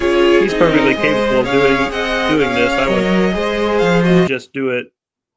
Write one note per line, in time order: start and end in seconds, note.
0.00 0.45 C#4
0.00 0.47 F4
0.00 0.69 G#4
0.00 0.46 C#5
0.47 0.95 C4
0.47 0.94 D#4
0.47 1.43 D#5
0.69 0.93 A#4
0.94 1.43 G#3
0.94 2.84 G#4
0.94 1.43 C5
1.43 1.90 C#4
1.43 1.91 C#5
1.43 1.91 F5
1.90 2.38 C4
1.90 2.37 D#5
1.90 2.38 F#5
2.37 2.85 C#4
2.37 3.33 C#5
2.37 2.87 F5
2.86 3.35 F#3
2.86 3.32 A#4
2.86 3.78 D#5
3.32 3.81 G#3
3.32 4.03 G#4
3.32 4.27 C5
3.78 4.27 F3
3.78 4.02 F5
4.03 4.27 F#4
4.03 4.27 D#5